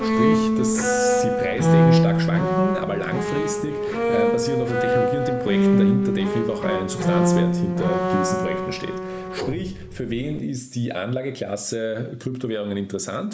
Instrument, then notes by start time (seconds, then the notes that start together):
double bass
0.00 A3
0.80 B3
1.59 E3
2.37 F#3
3.15 G#3
3.94 A#3
4.68 B3
5.45 G3
6.24 G#3
6.62 F#3
7.03 F3
7.82 F#3